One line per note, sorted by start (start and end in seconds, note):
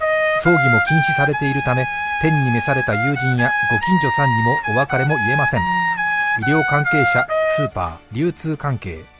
0.00 0.43 D#5
0.44 0.86 F5
0.86 1.29 G5
1.31 2.91 G#5
2.91 3.13 F5
3.15 3.37 F#5
3.37 3.81 G#5
3.81 4.63 A#5
4.63 4.84 G#5
4.88 5.09 F#5
5.09 5.52 G#5
5.54 5.96 A#5
5.96 6.40 G#5
6.41 6.84 F#5
6.84 7.28 F5
7.28 7.72 D#5